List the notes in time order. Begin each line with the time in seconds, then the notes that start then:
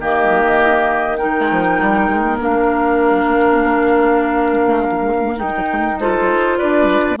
0.00 D#3 A#3 G4 D#5
1.16 D#4 A#4 G5
1.51 F3
1.81 G3
2.08 G#3
2.40 A#3 D4 F5
5.36 D#4 G5
5.99 F4 A4 C5
6.58 D4 B4 D5